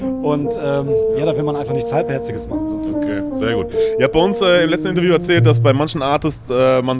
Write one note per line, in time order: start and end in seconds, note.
0.00 0.41 C4
0.44 0.84 A#3
0.85 1.66 A3
1.67 2.48 A#3
2.50 2.91 D#4
2.92 3.30 D4
3.30 3.49 C4
3.49 3.69 A#3
3.72 4.12 A3
4.12 4.53 A#3
4.53 4.91 D#3
4.91 5.32 F3
5.35 5.76 A#2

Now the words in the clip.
und ähm, ja. da will man einfach nichts Halbherziges machen. So. Okay, sehr gut. Ihr habt bei uns äh, im letzten Interview erzählt, dass bei manchen Artists äh, man